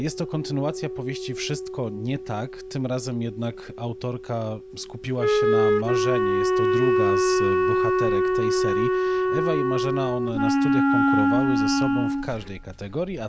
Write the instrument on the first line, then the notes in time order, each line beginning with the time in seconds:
clarinet
0.00 F#4
5.17 G#4
5.84 F#4
10.34 C#4